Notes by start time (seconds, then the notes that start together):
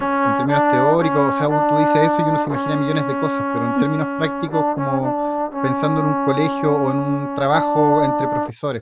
0.00 C#4
0.48 D4
1.00 C#4
1.49 D4
2.53 C#4
4.51 D4
4.76 C#4
5.01 D4
5.51 C#4
7.49 D4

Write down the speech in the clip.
en términos teóricos, o sea, tú dices eso y uno se imagina millones de cosas, pero en mm. términos prácticos, como pensando en un colegio o en un trabajo entre profesores,